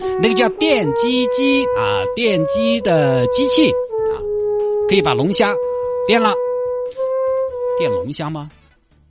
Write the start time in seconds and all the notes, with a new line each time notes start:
0.00 F#4
0.57 G#4
0.83 A#4
1.09 B4
2.23 C#5
2.79 B4
3.89 A4
4.16 G#4
5.29 B4
6.95 C5
7.51 B4